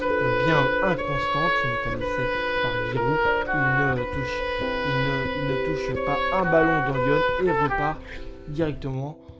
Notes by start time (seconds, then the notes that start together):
0.00 B4
0.97 C#5
1.99 B4
2.95 A#4
3.46 F#4
3.96 B4
5.94 C#5
6.42 F#4
6.93 B4
7.46 A4
7.69 G4